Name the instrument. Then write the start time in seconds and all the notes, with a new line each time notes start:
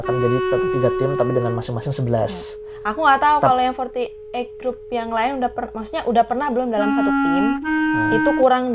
clarinet
0.03 F#4
1.64 G#4
6.76 C#4
7.61 D#4